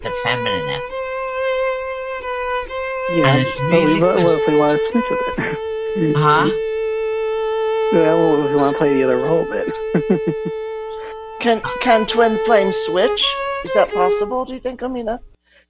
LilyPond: \new Staff \with { instrumentName = "violin" } { \time 4/4 \tempo 4 = 134 b'2 c''2~ | c''4 b'4 c''2 | b'4 a'2 b'4 | a'1~ |
a'1~ | a'1~ | a'2 b'4 a'4~ | a'4 gis'8 cis''4 c''8 gis'4 | }